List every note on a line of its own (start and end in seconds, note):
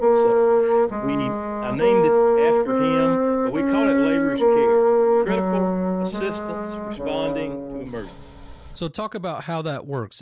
0.00 0.87 A#3
0.90 1.77 G#3
1.78 2.65 A#3
2.65 3.52 C4
3.53 4.38 C#4
4.38 5.25 A#3
5.26 6.11 F#3
6.11 6.96 G#3
6.96 7.83 C#3